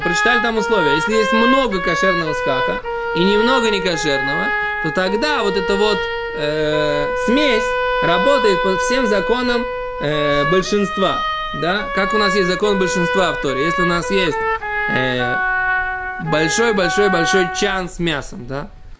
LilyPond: \new Staff \with { instrumentName = "oboe" } { \time 4/4 \tempo 4 = 107 gis'4 ais'4 c''4 cis''4 | b'4 ais'2 gis'4~ | gis'4 ais'2. | b'1~ |
b'2 cis''4 dis''4~ | dis''4 cis''4. b'4. | cis''4 b'8 a'8 gis'4 fis'4~ | fis'4 gis'4 fis'2 | }